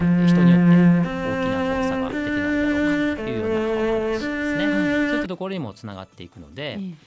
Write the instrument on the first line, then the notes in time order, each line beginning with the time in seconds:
cello
0.00 F3
1.03 C4
2.11 D4
3.16 A3
4.20 D4